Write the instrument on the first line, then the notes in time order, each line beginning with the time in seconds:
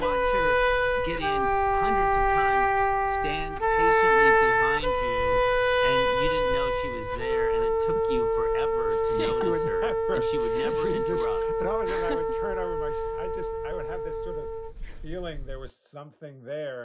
oboe
0.00 B4
1.20 G4
3.60 A4
4.82 B4
7.18 A4